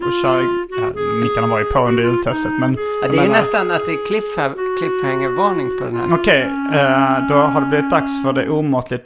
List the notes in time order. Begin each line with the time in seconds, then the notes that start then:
0.00 F4
0.68 F#4
0.93 G#4
1.83 F#4
2.01 F4
2.27 D#4
2.73 G#4
4.54 F#4
5.89 F4
6.36 C#4